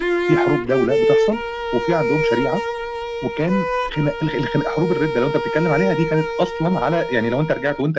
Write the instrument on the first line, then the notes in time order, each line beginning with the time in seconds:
violin
0.00 F4
0.69 G4
0.88 A4
1.32 A#4
3.47 B4
3.91 A#4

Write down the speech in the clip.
في حروب دولة بتحصل وفي عندهم شريعة وكان خناق حروب الرده لو انت بتتكلم عليها دي كانت أصلا على يعني لو انت رجعت وانت